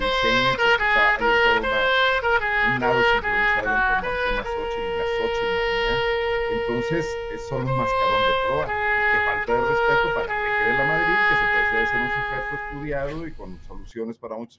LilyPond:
\new Staff \with { instrumentName = "oboe" } { \time 4/4 \tempo 4 = 149 c''4. ais'8 gis'4 ais'4 | c''4. ais'8 gis'4 ais'4 | gis'4 fis'4 b'4 ais'4~ | ais'1~ |
ais'2. c''4~ | c''4. gis'2 ais'8~ | ais'4. gis'2~ gis'8~ | gis'1 | }